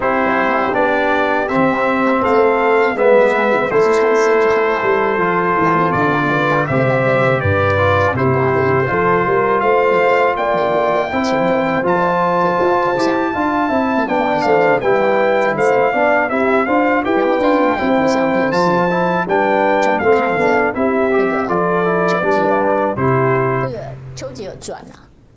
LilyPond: <<
  \new Staff \with { instrumentName = "trumpet" } { \time 4/4 \tempo 4 = 81 c''4 d''4 e''4 f''4 | e''4 c''2. | d''4 e''4 d''4 c''4~ | c''4 f''4 g''2 |
a''2. g''8 f''8 | g''4 f''4 e''8 f''8 g''4~ | g''4 a''4 g''4 f''4 | e''4 d''2 c''4 | }
  \new Staff \with { instrumentName = "horn" } { \time 4/4 g'2. a'4 | b'4 a'2.~ | a'8 b'8 c''4 b'4 g'4 | a'8 ais'8 c''4 d''4 c''4~ |
c''2 f''8 e''8 d''8 c''8 | b'4 c''8 d''8 g'8 c''8 b'4 | c''2 b'4 a'4 | g'4 a'4 b'4 g'4 | }
  \new Staff \with { instrumentName = "trombone" } { \time 4/4 e'4 d'4 c'2 | b4 e'2 f'4~ | f'4 g'4. f'8 e'4 | f'2. e'4 |
f'4. g'8 f'8 e'8 d'4 | e'4. d'8 e'8 f'8 g'8 f'8 | e'4 f'8 e'8 d'4 c'8 d'8 | e'8 g'8 f'8 e'8 d'4 e'4 | }
  \new Staff \with { instrumentName = "tuba" } { \time 4/4 c'4 b4 c'4 a4 | gis4 a4. g8 f8 e8 | d4 c4 g,4 c4 | f8 g8 a4 ais4 c'4 |
f4 f'8 e'8 d'8 c'8 b8 a8 | g4 a8 b8 c'8 d'8 e'8 d'8 | c'4 f4 g4 a8 b8 | c'4 f4 g4 c4 | }
>>